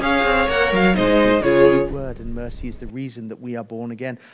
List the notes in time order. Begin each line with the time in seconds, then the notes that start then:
0.00 C#4 G#4 C#5 F5
0.24 C4
0.48 A#3 A#4 F#5
0.72 F#3 F5
0.93 G#3 D#4 C5 D#5
1.40 C#3 F4 G#4 C#5